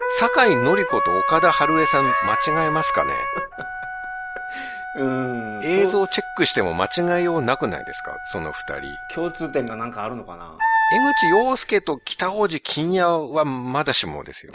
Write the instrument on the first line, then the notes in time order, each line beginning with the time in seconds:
trumpet
0.00 B4
0.88 C#5
3.50 F#5
10.58 A5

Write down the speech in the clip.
酒井紀子と岡田春江さん間違えますかね？うん。映像チェックしても間違いようなくないですか？その二人。共通点がなんかあるのかな？江口洋介と北王子金也はまだしもですよ。